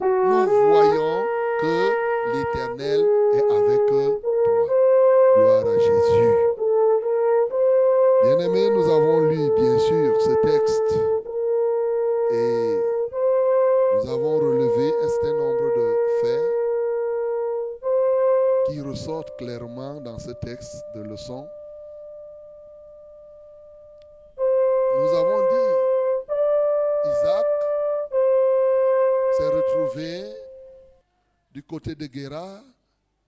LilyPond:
\new Staff \with { instrumentName = "horn" } { \time 4/4 \tempo 4 = 64 fis'8 gis'8 ais'2 gis'4~ | gis'8 ais'8 c''4 ais'4 a'8 ais'8 | c''4 ais'4 a'2 | ais'2 c''4 ais'4~ |
ais'2. c''4 | d''1~ | d''2 c''2 | d''2 c''2 | }